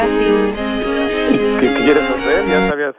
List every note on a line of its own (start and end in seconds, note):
0.00 0.25 G#3
0.00 0.27 C4
0.00 0.52 D#4
0.00 0.53 G#4
0.26 0.53 G3
0.26 0.55 A#3
0.53 0.81 G#3
0.53 0.83 C4
0.53 2.17 G#4
0.53 1.62 D#5
0.83 1.10 A#3
0.83 1.08 C#4
1.08 1.37 C4
1.08 1.36 D#4
1.37 1.63 G#3
1.37 1.64 C4
1.62 1.89 C#4
1.62 2.71 C#4
1.62 2.17 F5
1.89 2.16 C4
2.17 2.45 A#3
2.17 2.71 A#4
2.17 2.45 F#5
2.45 2.71 F#3
2.45 2.71 F5